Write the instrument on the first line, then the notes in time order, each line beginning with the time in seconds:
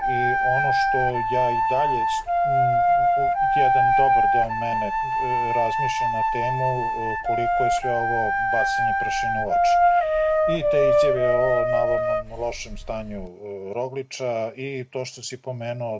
flute
0.00 G5
1.12 A5
2.26 F5
3.34 G5
4.47 A5
7.24 F5
7.81 G5
9.47 F5
10.00 D#5
10.60 D5
11.14 D#5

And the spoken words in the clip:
i ono što ja i dalje, jedan dobar deo mene uh, razmišlja na temu uh, koliko je sve ovo bacanje prašine u oči. Uh, i te izjave o navodnom lošem stanju e, Rogliča i to što si pomenuo